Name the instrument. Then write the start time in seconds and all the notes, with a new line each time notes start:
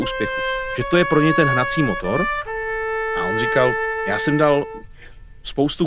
oboe
0.00 C5
0.79 C#5
2.03 D5
2.45 A4